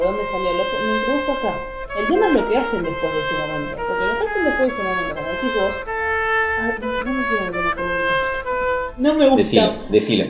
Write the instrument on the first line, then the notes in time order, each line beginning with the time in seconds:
oboe
0.00 C5
1.88 C#5
2.14 C5
2.37 A#4
2.83 C5
3.77 A#4
4.25 G#4
4.67 C#5
5.15 C5
5.86 A4
6.81 B4
7.05 C#5
7.52 D5
7.76 C5
8.44 B4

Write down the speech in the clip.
¿de dónde salió? Lo, lo introduzco acá. El tema es lo que hacen después de ese momento. Porque lo que hacen después de ese momento, como decís vos, ay, no, me quiero meter en una polémica, pero no me gusta. Decilo, decilo.